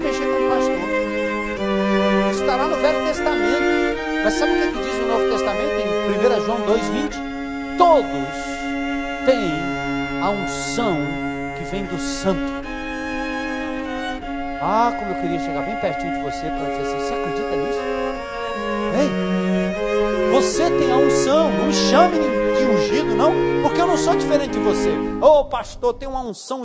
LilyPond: <<
  \new Staff \with { instrumentName = "violin" } { \time 4/4 \tempo 4 = 76 c''2 d''4 dis''4 | f''4 g''4 dis''2~ | dis''8 f''16 fis''16 f''2.~ | f''1 |
gis''4. fis''8 f''2~ | f''1 | dis''2 cis''4 dis''8 cis''8 | c''4 ais'2 gis'4 | }
  \new Staff \with { instrumentName = "violin" } { \time 4/4 g'4 c''4 b'4 c''4 | ais'2 c''2~ | c''4 gis'2.~ | gis'1~ |
gis'1~ | gis'4 cis''2.~ | cis''4 c''4 gis'4 ais'4 | gis'2 g'4 dis'4 | }
  \new Staff \with { instrumentName = "viola" } { \time 4/4 dis'2 g'2 | f'4 dis'8 f'8 g'4 gis'4~ | gis'8 dis'8 cis'2.~ | cis'1 |
dis'2 cis'2~ | cis'4 gis'2 ais'4~ | ais'4 gis'8 fis'8 f'4 dis'4~ | dis'4 f'4 dis'8 cis'8 c'4 | }
  \new Staff \with { instrumentName = "cello" } { \time 4/4 c'4 gis4 g4 c'4 | d'4 dis'4 c'4 gis4~ | gis4 cis'2. | cis2. cis'4 |
c'2 cis'2~ | cis'2~ cis'8 c'8 ais8 gis8 | fis4 gis4 cis4 g4 | gis4 cis4 dis4 gis,4 | }
>>